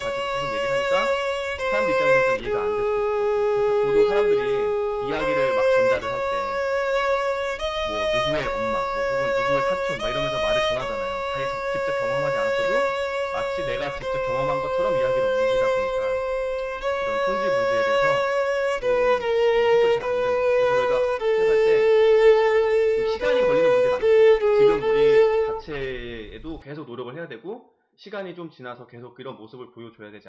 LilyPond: \new Staff \with { instrumentName = "violin" } { \time 4/4 \tempo 4 = 75 cis''2 c''4 gis'4~ | gis'2~ gis'8 c''4 cis''8~ | cis''4. dis''4 cis''4.~ | cis''8 dis''4 cis''2~ cis''8~ |
cis''4. c''2~ c''8~ | c''4 cis''2~ cis''8 b'8 | ais'4 b'4. a'4.~ | a'4 b'4 a'8 gis'8 a'4 | }